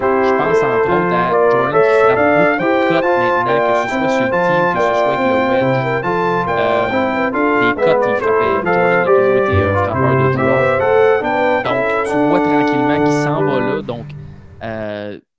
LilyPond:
<<
  \new Staff \with { instrumentName = "trumpet" } { \time 4/4 \tempo 4 = 139 c''2. d''4 | e''4 f''4 g''4 a''4 | g''2 a''4 g''4~ | g''2 a''4 g''4~ |
g''4 f''4 e''8 d''8 c''4 | f''4 d''2 c''4 | e''4 fis''4 g''4 e''4 | fis''2. b'4 | }
  \new Staff \with { instrumentName = "horn" } { \time 4/4 g'4 a'2 ais'4 | cis''4 d''4 c''2 | d''4 c''2 d''4 | c''4. ais'8 a'4 d''4 |
c''8 b'8 a'4 b'4 a'8. b'16 | c''2 b'4 g'4 | c''2 b'4 a'4~ | a'2. g'4 | }
  \new Staff \with { instrumentName = "trombone" } { \time 4/4 e'2 f'2 | a'2 g'4 f'4~ | f'4 e'4 f'2~ | f'4 e'4 f'2 |
e'4 f'4 b4 e'4 | a'4 g'4. f'8 e'4 | g'4 a'4 d'4 e'4 | d'1 | }
  \new Staff \with { instrumentName = "tuba" } { \time 4/4 c'4 a4 f4 ais4 | a4 d'4 e'4 f'4 | ais4 c'4 f4 ais4 | c'4 c4 f4 ais4 |
c'4 d'4 gis4 a8 g8 | f4 g4 g,4 c4 | c'8 b8 a4 b4 cis'4 | d'2 d4 g4 | }
>>